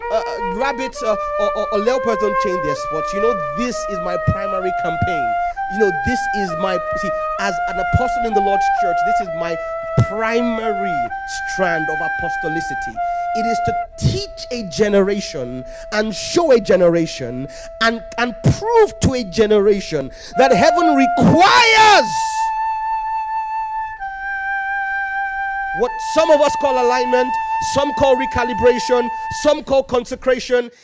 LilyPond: \new Staff \with { instrumentName = "flute" } { \time 4/4 \tempo 4 = 65 ais'4 d''4 c''4 d''4 | dis''4 f''4 g''4 dis''4 | f''4 g''8 f''8 e''4. f''8 | g''2 f''4 e''4~ |
e''1~ | e''2 f''4 a''4~ | a''2 g''2 | a''1 | }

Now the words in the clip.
Uh, uh, rabbits uh, or, or, or, leopards don't change their spots. You know, this is my primary campaign. You know, this is my, see, as an apostle in the Lord's church, this is my primary strand of apostolicity. It is to teach a generation and show a generation and, and prove to a generation that heaven requires what some of us call alignment, some call recalibration, some call consecration,